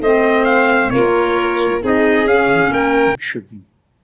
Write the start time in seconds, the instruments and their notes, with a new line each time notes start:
0.00 tuba A3, clarinet C4, violin C5, trumpet D#5
0.44 trumpet F5
0.90 tuba A#3, clarinet F4, violin A#4, trumpet C#5
1.81 tuba C4, clarinet D#4, violin G#4, trumpet D#5
2.24 tuba C#4, trumpet F5
2.31 clarinet C#4
2.71 tuba A#3, violin A#4, trumpet G5